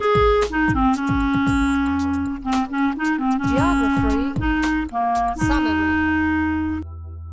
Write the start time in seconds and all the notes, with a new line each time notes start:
0.00 G#4
0.50 D#4
0.74 C4
0.95 C#4
2.42 C4
2.69 C#4
2.96 D#4
3.18 C4
3.37 C#4
4.38 D#4
4.90 A#3
5.36 D#4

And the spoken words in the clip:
Geography Summary